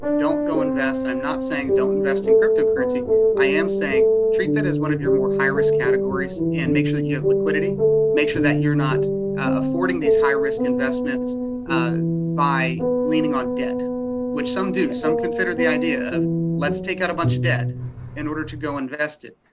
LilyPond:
\new Staff \with { instrumentName = "tuba" } { \time 4/4 \tempo 4 = 108 d'4 c'2 g4 | a4 b8 a8 g4 a4 | d4 g4 a8 g8 fis8 e8 | d4 g4 a4 d4 |
g4 c'4 a4 b4~ | b4 e2 b4~ | b2. ais4 | b4 e4 fis4 b,4 | }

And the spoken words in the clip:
don't go invest, I'm not saying don't invest in cryptocurrency. I am saying treat that as one of your more high risk categories and make sure that you have liquidity. Make sure that you're not uh, affording these high risk investments uh, by leaning on debt, which some do. Some consider the idea of let's take out a bunch of debt in order to go invest it.